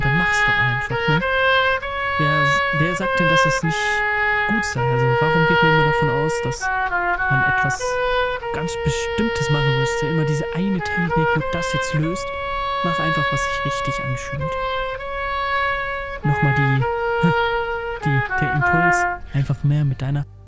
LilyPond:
\new Staff \with { instrumentName = "oboe" } { \time 4/4 \tempo 4 = 100 gis'4. ais'8 c''4 cis''4~ | cis''4 c''4 gis'2 | ais'2. fis'8 f'8 | fis'4 b'4 ais'2~ |
ais'2 gis'8 ais'8 c''4 | cis''1 | c''4 cis''2 gis'4 | ais'2 gis'8 fis'8 f'4 | }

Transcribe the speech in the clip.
dann mach's doch einfach, ne? Wer, wer sagt denn, dass es nicht gut sei? Also warum geht man immer davon aus, dass man etwas ganz Bestimmtes machen müsste? Immer diese eine Technik, wo das jetzt löst. Mach einfach, was sich richtig anfühlt. Nochmal die, die, der Impuls, einfach mehr mit deiner